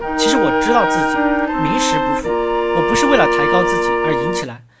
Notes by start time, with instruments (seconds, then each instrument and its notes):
0.00 bassoon D#3, clarinet D#4, oboe A#4, flute G5
0.75 bassoon D#4
1.13 bassoon D4
1.46 oboe C5, flute A5
1.52 bassoon C4
2.22 bassoon A#3, clarinet F4, oboe D5, flute A#5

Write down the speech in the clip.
其实我知道自己。名实不副，我不是为了抬高自己而赢起来，